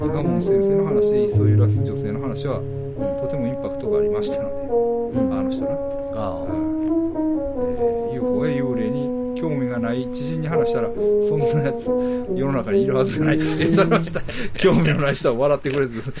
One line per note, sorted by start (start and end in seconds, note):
0.00 0.20 D#3
0.22 0.44 F3
0.45 0.88 G3
0.88 1.31 G#3
1.32 1.74 G#2
1.74 2.95 C#3
2.98 3.84 C#4
3.84 4.26 G#3
4.26 4.69 C#4
4.69 5.12 A#3
5.14 5.58 C4
5.60 6.47 C#4
6.48 6.88 D#4
6.88 7.10 E4
7.14 7.35 D#4
7.35 7.55 C#4
7.55 7.76 B3
7.76 8.19 A#3
8.19 10.49 B3
10.51 10.95 A#3
10.96 11.39 G#3
11.39 11.83 A#3
11.85 12.27 B3
12.27 12.69 F#3
12.69 13.12 G3
13.15 13.59 D#3
13.59 14.03 E3